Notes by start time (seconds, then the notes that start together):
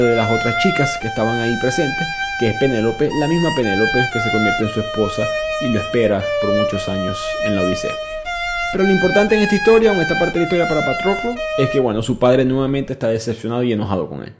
0.00 F5
1.00 G5
3.09 A#5
3.62 G5
4.11 F5
4.62 D#5
6.20 D5
6.71 D#5
8.24 F5
8.79 G5
9.28 G#5
9.83 G5
10.34 F5
11.36 D#5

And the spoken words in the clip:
de las otras chicas que estaban ahí presentes, que es Penélope, la misma Penélope que se convierte en su esposa y lo espera por muchos años en la Odisea. Pero lo importante en esta historia, en esta parte de la historia para Patroclo, es que bueno, su padre nuevamente está decepcionado y enojado con él.